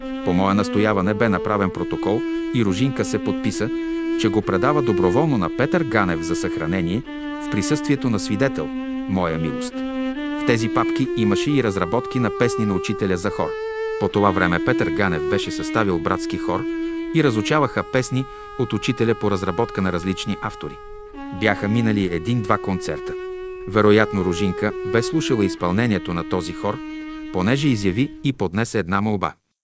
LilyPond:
\new Staff \with { instrumentName = "viola" } { \time 4/4 \tempo 4 = 68 c'8 b8 a4 e'4 c'4 | e'4 f'4 e'2 | d'4 c'4. b8 c'8 d'8 | e'8 f'8 g'2 a'4 |
dis'8 e'8 fis'8 dis'8 e'4. dis'8 | gis'1 | cis'4 fis'2 gis'4 | fis'8 e'8 dis'2. | }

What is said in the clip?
По мое настояване бе направен протокол и Рожинка се подписа, че го предава доброволно на Петър Ганев за съхранение в присъствието на свидетел, моя милост. В тези папки имаше и разработки на песни на учителя за хор. По това време Петър Ганев беше съставил братски хор и разучаваха песни от учителя по разработка на различни автори. Бяха минали един-два концерта. Вероятно Рожинка бе слушала изпълнението на този хор, понеже изяви и поднесе една молба.